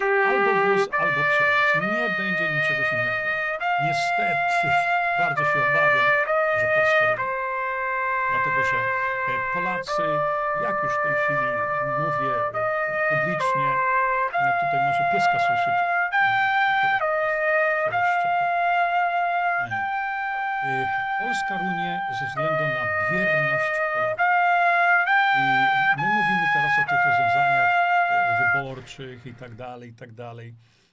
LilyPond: \new Staff \with { instrumentName = "trumpet" } { \time 4/4 \tempo 4 = 67 g'4 d''4 dis''2 | f''2 d''4 dis''4 | c''2. d''4~ | d''2 dis''4 c''4 |
f''2 g''4 dis''4 | f''2 g''2~ | g''4 dis''2 f''4 | g''4 gis''4 f''2 | }